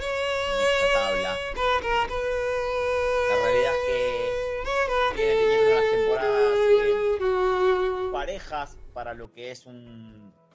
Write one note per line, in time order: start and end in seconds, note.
0.00 1.54 C#5
1.55 1.81 B4
1.82 2.07 A#4
2.09 4.64 B4
4.64 4.88 C#5
4.88 5.14 B4
5.17 6.19 A4
6.20 7.19 G#4
7.19 8.22 F#4